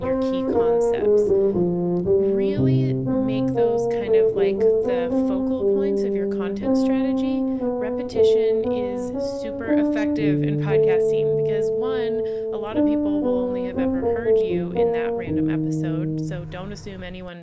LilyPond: \new Staff \with { instrumentName = "tuba" } { \time 4/4 \tempo 4 = 118 c'4 ais4 gis8 g8 f4 | g4 c4 c'4 ais4 | a8 g8 a8 b8 c'4 g4~ | g4 c'2 b4 |
a4 b4 cis'4 d'4 | d4 a2.~ | a4 d'4 b4 c'8 ais8 | a8 f8 ais4 dis2 | }